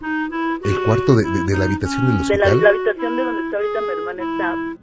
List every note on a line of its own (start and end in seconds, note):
0.01 0.29 D#4
0.29 0.59 E4
0.60 1.19 F#4
1.20 1.49 E4
1.49 1.79 D#4
1.80 2.37 C#4
2.37 2.94 F#4
2.94 3.54 E4
3.55 4.14 G#4
4.16 4.76 E4